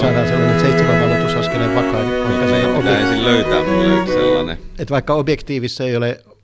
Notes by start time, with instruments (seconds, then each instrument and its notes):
0.00 cello E3, viola B3, violin G#4 E5
1.50 cello A#3, viola C#4, violin F#4
1.93 cello B3, viola B3, violin D#5
2.80 cello A#3, viola C#4, violin F#5
3.21 cello B3, viola B3, violin D#5
3.42 cello D#3, viola F#4, violin B4
3.65 cello F#3, viola E4, violin C#5
3.87 violin A#4
4.05 cello B2, viola D#4, violin F#4 B4